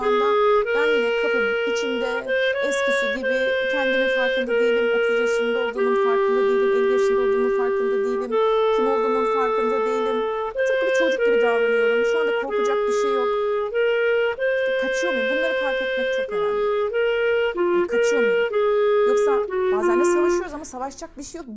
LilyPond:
\new Staff \with { instrumentName = "clarinet" } { \time 4/4 \tempo 4 = 94 gis'4 ais'2~ ais'8 c''8 | cis''4 c''2 ais'4~ | ais'4 g'2.~ | g'4 a'2.~ |
a'8 c''4 ais'2 gis'8~ | gis'4. ais'4 c''4.~ | c''4. gis'4 ais'4 f'8 | ais'4 gis'4. fis'8 f'4 | }